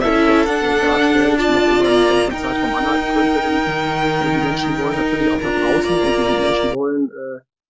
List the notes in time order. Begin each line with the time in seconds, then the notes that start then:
0.00 C#4 E4 A4 E5
0.45 D4 F#5
1.37 F4 D5 A5
1.84 A#3 A#5
2.30 D#4 A#4 G5
3.66 D#3
4.92 D#4
5.41 D4 F4 A#5
5.83 A#3 D5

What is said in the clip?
er sich jetzt äh, darstellt, noch über einen längeren Zeitraum anhalten könnte, denn die Menschen wollen natürlich auch nach draußen und die Menschen wollen äh,